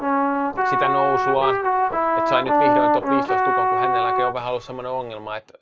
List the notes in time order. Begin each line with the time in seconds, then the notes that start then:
0.00 C#4
0.56 F#4
1.41 G4
1.64 F#4
1.92 E4
2.47 D4
3.02 C#4
3.28 F#4